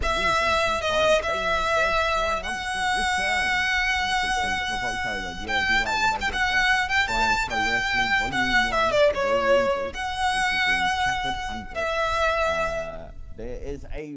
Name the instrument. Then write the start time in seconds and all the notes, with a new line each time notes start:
violin
0.02 E5
0.81 D#5
1.22 E5
2.42 F#5
5.47 G5
5.85 A5
6.20 G5
6.32 F#5
6.88 G5
7.07 A5
7.49 G5
8.32 F#5
8.72 E5
8.91 D5
9.14 C#5
9.93 F#5
11.74 E5